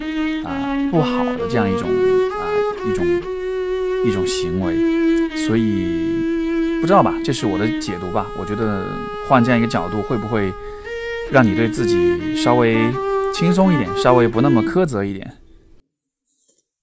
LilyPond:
\new Staff \with { instrumentName = "viola" } { \time 4/4 \tempo 4 = 130 dis'4 cis'4 b4 ais4 | fis'4 gis'4 fis'8 f'8 fis'4~ | fis'2 e'4. dis'8 | e'1 |
dis'4 gis'2.~ | gis'2.~ gis'8 ais'8~ | ais'8 dis'4 f'4 dis'4 d'8 | g'4 gis'8 d'8 g'8 f'8 e'4 | }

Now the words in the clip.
啊不好的这样一种啊一种一种行为，所以不知道吧，这是我的解读吧。我觉得换这样一个角度，会不会让你对自己稍微轻松一点，稍微不那么苛责一点？